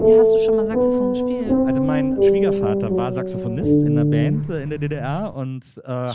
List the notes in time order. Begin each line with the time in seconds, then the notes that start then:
0.00 A3
0.73 B3
1.49 C4
2.16 G3
2.88 F#3
3.62 D3